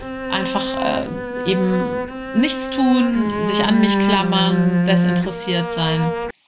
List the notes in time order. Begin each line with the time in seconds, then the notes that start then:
0.00 C4
1.04 B3
2.08 C4
3.14 G#3
3.68 G3
4.18 F3
5.24 A#3